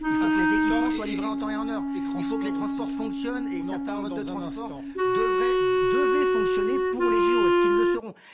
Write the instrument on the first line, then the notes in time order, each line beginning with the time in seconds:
clarinet
0.00 D#4
0.98 C#4
4.95 F#4
6.97 F4